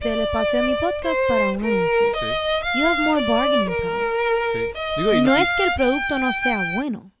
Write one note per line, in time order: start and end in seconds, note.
0.01 1.02 D5
1.02 1.55 C5
1.63 2.13 A#4
2.13 2.62 D#5
2.62 3.15 F5
3.16 3.67 D5
3.67 4.72 A#4
4.74 5.26 D#5
5.26 5.78 F5
5.78 6.83 G5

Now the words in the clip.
del espacio de mi podcast para un anuncio? Sí, You have more bargaining power. sí. Digo, y no, y- es que el producto no sea bueno.